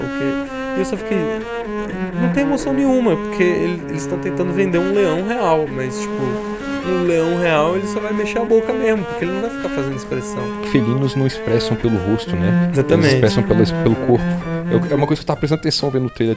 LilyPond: \new Staff \with { instrumentName = "cello" } { \time 4/4 \tempo 4 = 127 cis'4 c'4 a4 ais8 gis8 | fis8 f8 dis8 cis8 gis2 | cis2 cis'8 c'8 ais4 | gis2 cis'8 c'8 ais4 |
gis2 a4 ais8 c'8 | cis'4 gis2. | a4 ais4 f4 d4 | g8 f8 e8 c8 f8 e8 f8 d8 | }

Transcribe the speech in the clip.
o quê. E eu só fiquei, não tem emoção nenhuma, porque ele, eles estão tentando vender um leão real, mas tipo, um leão real ele só vai mexer a boca mesmo, porque ele não vai ficar fazendo expressão. Felinos não expressam pelo rosto, né? Exatamente. Eles expressam pelo, pelo corpo. Eu, é uma coisa que eu tava prestando atenção vendo o trailer